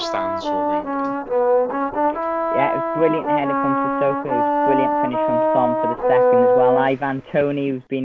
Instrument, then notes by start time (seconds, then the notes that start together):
trombone
0.00 E4
0.42 D4
0.83 C#4
1.26 B3
1.71 C#4
1.94 D4
2.14 E4
3.24 D4
3.41 C#4
4.29 D4
5.11 D#4
6.01 B3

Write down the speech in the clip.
stands for really. Yeah, it was brilliant header from Sissoko. It was brilliant finish from Son for the second as well. Ivan Toney, who's been